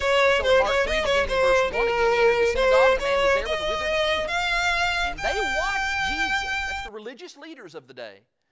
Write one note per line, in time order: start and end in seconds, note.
0.00 0.42 C#5
0.42 0.64 C5
0.66 0.87 C#5
0.87 1.05 D#5
1.05 1.26 C#5
1.28 1.71 C5
1.72 2.55 A#4
2.55 2.98 C5
2.99 3.42 C#5
3.45 4.27 D#5
4.27 5.13 F5
5.17 6.88 G5